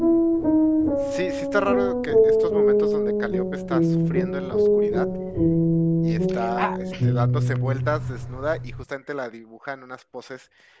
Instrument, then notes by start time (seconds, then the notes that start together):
tuba
0.00 E4
0.43 D#4
0.86 C#4
1.67 B3
2.10 A3
2.50 G#3
3.31 F#3
3.70 E3
4.14 F#3
4.51 G#3
4.94 F#3
5.36 E3
6.18 F#3
7.00 B2